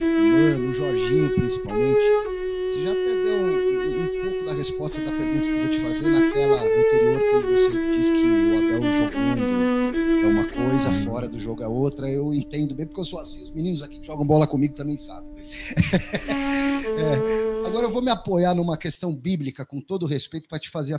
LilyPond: \new Staff \with { instrumentName = "viola" } { \time 4/4 \tempo 4 = 107 e'4 fis'2 gis'4 | fis'1~ | fis'8. dis'2 e'8 gis'8 a'16~ | a'8. gis'8 fis'8 e'2 d'16~ |
d'16 cis'8 b4 e'4 cis'4 d'16~ | d'1~ | d'1~ | d'4 cis'4 a2 | }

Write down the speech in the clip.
o Mano, o Jorginho principalmente. Você já até deu um, um, pouco da resposta da pergunta que eu vou te fazer naquela anterior, quando você disse que o Abel jogando é uma coisa, uhum. fora do jogo é outra. Eu entendo bem, porque eu sou assim, os meninos aqui que jogam bola comigo também sabem. é, agora eu vou me apoiar numa questão bíblica, com todo respeito, para te fazer a